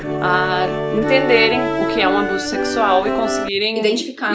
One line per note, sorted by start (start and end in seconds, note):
0.00 0.99 D3
0.00 1.02 A3
0.00 1.00 F#4
0.00 1.50 D5
0.99 1.49 D4
0.99 1.50 F#4
0.99 2.49 A4
1.50 2.01 C#4
1.50 2.00 E4
1.50 1.97 E5
1.97 3.00 D4
1.97 2.50 D4
1.97 2.47 F#5
2.49 3.00 B3
2.49 3.49 G4
2.49 3.02 G5
3.03 3.49 C4
3.03 3.23 C4
3.03 3.49 E5
3.23 3.48 D4